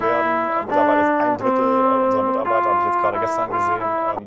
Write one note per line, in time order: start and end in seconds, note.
0.00 0.67 E4
0.70 1.40 D4
1.40 2.44 C4
2.45 3.13 F4
3.13 3.48 E4
3.51 3.80 F4
3.80 4.15 E4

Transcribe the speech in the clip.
werden. Äh, mittlerweile ist ein Drittel äh, unserer Mitarbeiter, habe ich jetzt gerade gestern gesehen, ähm,